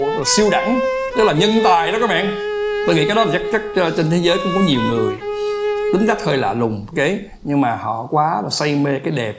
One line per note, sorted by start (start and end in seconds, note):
0.00 0.22 A4
0.22 0.44 B4
0.44 1.11 C5
1.11 1.33 B4
1.36 1.76 A4
1.76 4.24 G#4
4.26 4.71 C#5
4.73 4.95 B4
4.95 5.17 F#4
5.19 6.55 G#4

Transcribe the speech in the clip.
là siêu đẳng tức là nhân tài đó các bạn. Tôi nghĩ cái đó là chắc chắc trên thế giới cũng có nhiều người tính cách hơi lạ lùng cái nhưng mà họ quá là say mê cái đẹp